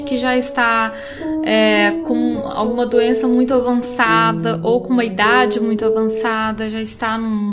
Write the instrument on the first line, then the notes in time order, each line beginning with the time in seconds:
tuba
0.00 C#4
1.20 D#4
1.75 E4
2.02 D#4
2.33 C#4
2.62 B3
2.90 A3
3.50 B3
4.04 E3
4.62 F#3
5.21 G#3
5.80 A3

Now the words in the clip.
que já está é, com alguma doença muito avançada ou com uma idade muito avançada, já está num